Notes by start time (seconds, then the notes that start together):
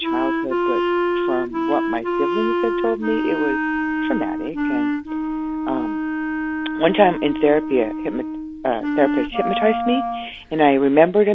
0.00 E4
0.47 F4
1.50 E4
2.02 F4
2.98 D#4
4.53 D4
5.02 D#4
8.79 D4
9.30 A#3